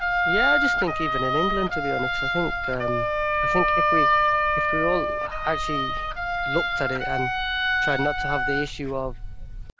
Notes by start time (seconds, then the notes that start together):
0.00 F5
0.86 D#5
1.70 F5
2.79 D5
5.30 D#5
6.15 F5
6.99 F#5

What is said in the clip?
Yeah, I just think even in England, to be honest, I think um, I think if we if we all actually looked at it and try not to have the issue of